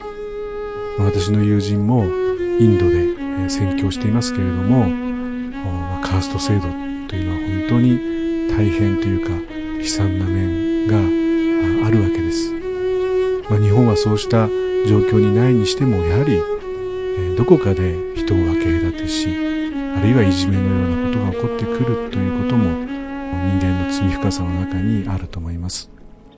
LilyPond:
\new Staff \with { instrumentName = "viola" } { \time 4/4 \tempo 4 = 76 gis'2~ gis'8 fis'8 f'4 | cis'4 b2 cis'4~ | cis'4 dis'4 e'2 | dis'4 e'2. |
fis'4 gis'4 fis'2 | gis'4 fis'2 e'4 | dis'4 cis'4 b4 ais4 | b4 cis'2. | }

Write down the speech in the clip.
私の友人もインドで宣教していますけれども、まあ、カースト制度というのは本当に大変というか悲惨な面があるわけです。まあ、日本はそうした状況にないにしてもやはり、どこかで人を分け隔てしあるいはいじめのようなことが起こってくるということも人間の罪深さの中にあると思います。